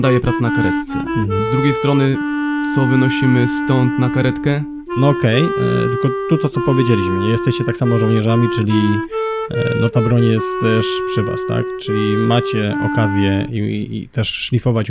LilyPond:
\new Staff \with { instrumentName = "clarinet" } { \time 4/4 \tempo 4 = 142 fis'8 e'8 d'4 cis'8 e'8 a'4~ | a'4 d'2.~ | d'2.~ d'8 f'8~ | f'8 g'2. f'8~ |
f'2~ f'8 g'4 f'8~ | f'8 e'4 a'4 ais'4 a'8 | g'8 fis'2.~ fis'8 | g'2 d'2 | }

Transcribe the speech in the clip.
daje pracę na karetce. Mhm. Z drugiej strony, co wynosimy stąd na karetkę? No okej, okay, e, tylko tu to co powiedzieliśmy, nie jesteście tak samo żołnierzami, czyli e, no ta broń jest też przy was, tak? Czyli macie okazję i, i, też szlifować